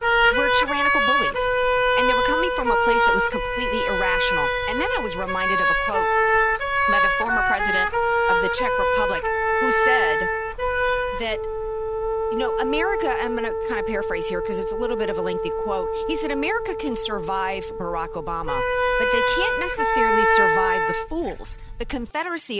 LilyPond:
\new Staff \with { instrumentName = "oboe" } { \time 4/4 \tempo 4 = 91 ais'8 b'8 cis''4 b'2 | ais'4 b'2. | cis''4 a'4 cis''4 fis'8 gis'8 | ais'4 b'4 a'2 |
b'4 a'2.~ | a'1~ | a'1 | b'2 a'2 | }